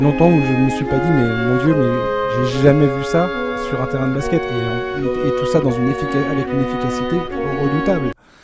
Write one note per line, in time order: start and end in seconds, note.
0.00 0.85 C4
0.00 0.83 D#4
0.00 1.26 G#4
0.00 0.83 G#5
0.83 1.68 C#4
0.83 1.25 F4
0.83 1.69 F5
1.26 1.68 F#4
1.26 1.67 C#5
1.67 2.51 G#3
1.67 4.18 G#4
1.67 2.49 C5
1.67 2.52 D#5
2.49 3.33 C#4
2.49 4.99 C#5
2.49 4.18 F5
3.33 4.17 B3
4.18 5.03 A#3
4.18 6.05 F#4
4.18 5.01 F#5
5.02 5.63 B3
5.02 5.65 B4
5.02 5.64 D#5
5.63 6.47 A#3
5.63 8.12 F#4
5.63 6.48 C#5
6.05 6.46 C#4
6.46 7.29 B3
6.46 7.31 B3
6.46 7.30 D#5
7.30 8.12 A#3
7.30 8.12 C#4
7.30 8.12 C#5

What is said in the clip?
longtemps où je me suis pas dit, mais mon Dieu, mais j'ai jamais vu ça sur un terrain de basket et, tout ça dans avec une efficacité redoutable.